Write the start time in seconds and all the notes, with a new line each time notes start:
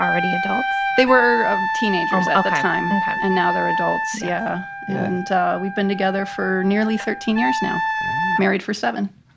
0.00 G5
1.06 A5
4.19 G5
7.35 A5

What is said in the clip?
already adults. They were uh, teenagers Oh, at the time, okay. and now they're adults. Yeah, and uh, we've been together for nearly 13 years now, married for seven.